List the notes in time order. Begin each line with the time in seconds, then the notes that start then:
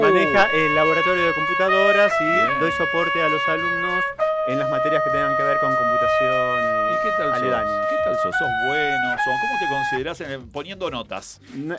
0.01 C#5
1.67 D#5
2.09 E5
2.48 C#5
4.19 D#5
8.32 F#5
9.16 G#5